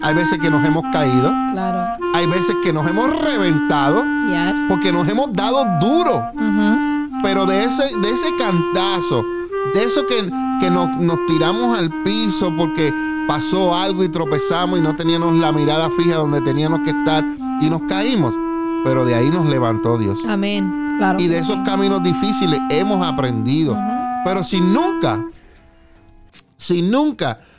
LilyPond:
\new Staff \with { instrumentName = "clarinet" } { \time 4/4 \tempo 4 = 76 dis'8 d'8 c'4 ais8 f'4 dis'8 | d'2~ d'8. c'16 ais4 | d'4 c'4 f'2 | g'4 c'4 f'4 dis'4~ |
dis'2 g'8 d'8 e'4 | f'8 e'8 d'4 c'8 d'8 e'4~ | e'2 d'4 c'4~ | c'2 b4 e'4 | }